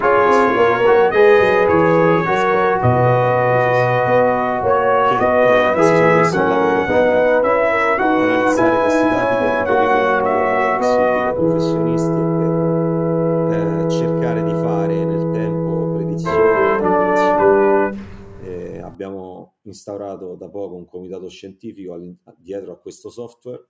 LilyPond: <<
  \new Staff \with { instrumentName = "trumpet" } { \time 4/4 \tempo 4 = 107 cis''2 dis''4 cis''4~ | cis''4 dis''2.~ | dis''16 cis''4 dis''4 e''4 fis''8.~ | fis''4~ fis''16 e''4 fis''4 gis''8.~ |
gis''4~ gis''16 fis''4 e''4 dis''8.~ | dis''16 e''2.~ e''8.~ | e''1~ | e''4 c''4 d''4 b'4 | }
  \new Staff \with { instrumentName = "horn" } { \time 4/4 gis'4 ais'4 b'2 | ais'4 b'2.~ | b'16 cis''4 b'2 ais'8.~ | ais'16 b'4. ais'8 b'4.~ b'16~ |
b'16 cis''2. b'8.~ | b'1~ | b'1~ | b'4 a'2 g'4 | }
  \new Staff \with { instrumentName = "trombone" } { \time 4/4 f'4. fis'8 gis'2 | fis'1~ | fis'2~ fis'16 gis'4 cis'8.~ | cis'16 dis'4 e'4 fis'4 e'8.~ |
e'4~ e'16 fis'2~ fis'8.~ | fis'16 gis'2.~ gis'8.~ | gis'1~ | gis'4 e'4 d'2 | }
  \new Staff \with { instrumentName = "tuba" } { \time 4/4 cis'8 c'8 ais4 gis8 fis8 e4 | fis4 b,2~ b,16 b8.~ | b16 ais4 b4 e4 fis8.~ | fis16 b4 cis'4 dis'4 e'8 dis'16~ |
dis'16 cis'8 b8 ais2 b8.~ | b16 e2.~ e8.~ | e1~ | e4 a8 g8 fis4 g4 | }
>>